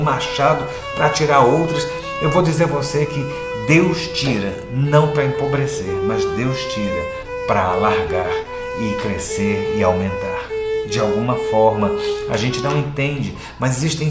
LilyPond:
\new Staff \with { instrumentName = "violin" } { \time 4/4 \tempo 4 = 149 b'2 cis''4 b'4~ | b'4 cis''4 b'2~ | b'1 | a'2~ a'8 g'4. |
c''2 b'4 a'4 | g'8 a'8 b'2 a'4~ | a'4 b'4 a'4 gis'4 | a'4 gis'2 fis'4 | }